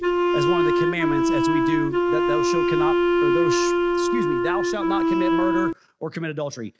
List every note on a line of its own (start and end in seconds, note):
0.00 0.95 F4
0.97 1.90 E4
1.90 4.76 F4
4.77 5.73 E4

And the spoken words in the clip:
as one of the commandments as we do that thou shalt cannot or those excuse me thou shalt not commit murder or commit adultery.